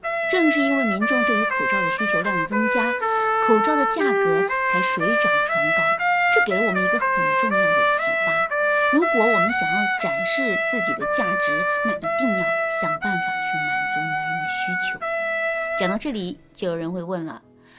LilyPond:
\new Staff \with { instrumentName = "trumpet" } { \time 4/4 \tempo 4 = 120 e''2 d''4 c''4 | d''8 c''8 b'4 a'2 | g'4 c''4 d''4 e''4 | f''4 e''8 d''8 c''4 d''4 |
e''4 d''4 e''4 fis''4 | e''2 d''2 | e''2 fis''2~ | fis''2 e''2 | }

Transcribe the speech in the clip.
正是因为民众对于口罩的需求量增加，口罩的价格才水涨船高。这给了我们一个很重要的启发：如果我们想要展示自己的价值，那一定要想办法去满足男人的需求。讲到这里，就有人会问了：